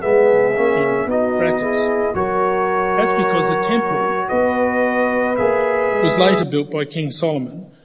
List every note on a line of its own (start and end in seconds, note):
0.00 0.56 G#3
0.00 0.54 B3
0.00 1.07 G#4
0.00 1.08 E5
0.56 1.06 A#3
0.56 1.08 C#4
1.06 2.13 B3
1.06 1.61 D#4
1.06 1.60 F#4
1.06 2.14 D#5
1.60 2.15 E4
1.60 2.14 G#4
2.14 4.28 F#3
2.14 5.36 F#4
2.14 4.28 A#4
2.14 4.28 C#5
4.28 5.38 B3
4.28 6.42 B4
4.28 5.35 D#5
5.36 5.91 A#3
5.36 6.43 G#4
5.36 6.43 E5
5.91 6.43 G#3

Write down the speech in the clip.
uh, in brackets. That's because the temple was later built by King Solomon,